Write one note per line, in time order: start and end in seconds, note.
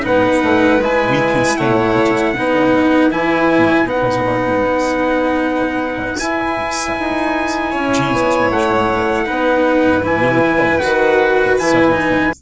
0.00 0.42 B3
0.00 0.77 D#4
0.00 1.57 B4
0.00 0.82 F#5
0.42 0.79 A3
0.79 1.56 G#3
0.79 2.35 E4
0.79 1.57 G#5
1.57 2.34 A3
1.57 2.33 C#5
1.57 3.10 F#5
2.33 3.11 B3
2.33 3.10 D#4
2.33 7.70 B4
3.10 3.85 E3
3.10 3.85 E4
3.10 3.88 G#5
3.85 6.16 B3
3.85 6.16 D#4
3.85 6.18 F#5
6.18 9.25 E4
6.18 6.97 E4
6.18 8.49 G#5
6.98 7.74 D#4
7.70 8.12 C#4
7.70 9.24 C#5
8.12 8.50 B3
8.50 9.27 A3
8.50 10.05 F#5
9.25 10.02 B3
9.25 10.02 D#4
9.25 12.33 B4
10.02 10.79 E3
10.02 10.79 E4
10.02 10.78 G#5
10.78 11.59 D#3
10.78 11.59 F#4
10.78 11.55 F#5
11.58 12.33 E3
11.58 11.91 E4
11.58 12.33 G#5
11.91 12.29 D#4